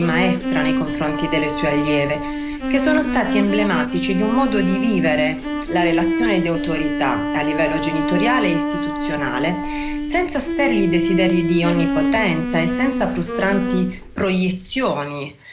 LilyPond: \new Staff \with { instrumentName = "viola" } { \time 4/4 \tempo 4 = 138 b4 c'4 d'2~ | d'2 c'4 b8 c'8 | d'8 b8 c'2.~ | c'8 d'8 e'2 d'4~ |
d'1~ | d'1 | e'2~ e'8. d'16 cis'4 | b2~ b8 ais8 b4 | }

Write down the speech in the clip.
maestra nei confronti delle sue allieve che sono stati emblematici di un modo di vivere la relazione di autorità a livello genitoriale e istituzionale, senza sterili desideri di onnipotenza e senza frustranti proiezioni,